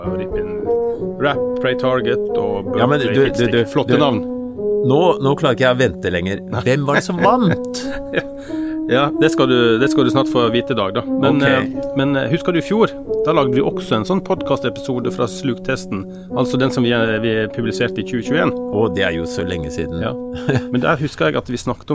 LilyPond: \new Staff \with { instrumentName = "tuba" } { \time 4/4 \tempo 4 = 92 fis8 gis8 ais8 fis8 b4 gis8 ais8 | b4 cis'4 b4 gis4 | fis2. b4 | cis'4 dis'4 e'4 dis'4 |
cis'4 c'4 cis'2 | a8 gis8 fis4 cis'4 fis4~ | fis4 b4 cis'4 fis4 | b1 | }